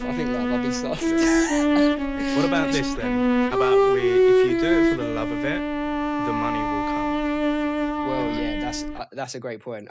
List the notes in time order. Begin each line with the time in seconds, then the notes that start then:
0.00 B3
1.01 E4
1.49 D4
1.97 C#4
3.00 B3
3.51 G4
3.98 F#4
4.48 E4
4.99 D4